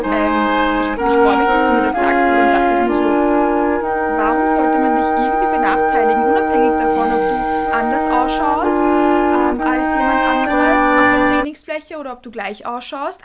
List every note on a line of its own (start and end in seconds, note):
0.00 0.97 G#3
0.00 0.95 D#4
0.00 0.97 C5
0.00 0.97 G#5
0.97 1.44 A#3
0.97 1.44 C#4
0.97 1.92 A#4
0.97 1.93 F#5
1.45 1.93 C4
1.45 1.94 D#4
1.93 2.87 C#4
1.93 3.82 F4
1.93 2.86 G#4
1.93 2.88 F5
2.86 3.80 D4
2.86 9.99 A#4
2.86 3.82 G#5
3.80 5.71 D#4
3.80 8.59 D#4
3.80 8.58 G5
5.73 7.63 D#3
7.63 8.59 D#4
8.59 9.55 D4
8.59 9.56 F4
8.59 9.54 G#5
9.56 10.48 D#4
9.56 10.49 D#4
9.56 11.45 G5
9.99 10.46 C5
10.48 11.44 B3
10.48 11.43 D4
10.48 11.44 D5